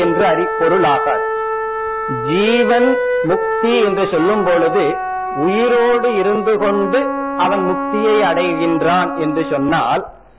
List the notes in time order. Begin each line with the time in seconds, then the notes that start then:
0.00 A4
2.45 B4
3.28 A4
3.69 G4
4.11 F#4
6.55 C#4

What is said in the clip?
என்று அறி பொருளாகாது ஜீவன் முக்தி என்று சொல்லும் பொழுது உயிரோடு இருந்து கொண்டு அவன் முக்தியை அடைகின்றான் என்று சொன்னால்